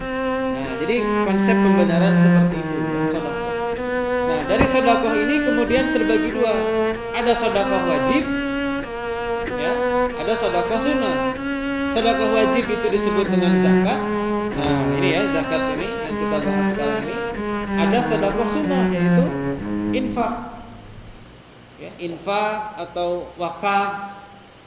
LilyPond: \new Staff \with { instrumentName = "cello" } { \time 4/4 \tempo 4 = 95 c'4 ais8 gis8 g4 f4 | dis4 ais4 b4 c'4 | d'4 dis'4 a4 ais4 | c'4 cis'4 ais4 b4 |
ais4 c'4 cis'4 c'4 | ais8 gis8 fis4 gis4 cis4 | cis'8 c'8 ais8 gis8 g8 a8 ais8 gis8 | g8 dis8 gis8 fis8 f8 cis8 gis,4 | }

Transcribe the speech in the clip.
Nah, jadi konsep pembenaran seperti itu ya, sodakoh. Nah, dari sodakoh ini kemudian terbagi dua. Ada sodakoh wajib, ya, ada sodakoh sunnah. Sodakoh wajib itu disebut dengan zakat. Nah, ini ya zakat ini yang kita bahas sekarang ini. Ada sodakoh sunnah yaitu infak ya, infak atau wakaf.